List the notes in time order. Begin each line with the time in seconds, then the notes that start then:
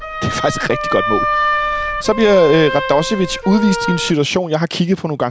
0.00 D#5
0.69 D5
2.04 C5
3.42 A#4